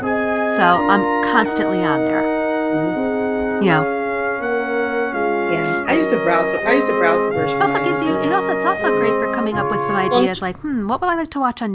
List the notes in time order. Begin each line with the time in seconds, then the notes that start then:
0.00 C4 G#4 D#5 G#5
0.73 D4 F4 A#4 A#5
1.45 D#4 F#5
2.93 C4 G#4
3.66 C#4 F5
4.39 A#3 A#4 F#5
5.12 G#3 F4 F5
5.85 F#3 A#4 D#5
6.61 G#3 C4 G#4
7.30 C#3 C#4 F5
8.05 F#3 A#4 D#5
8.78 G#3 C4 G#4
9.51 C#3 F4 C#5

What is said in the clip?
So I'm constantly on there. Mm-hmm. You know. Yeah, I used to browse. I used to browse the version. It also gives you. It also it's also great mm-hmm. for coming up with some ideas like, hmm, what would I like to watch on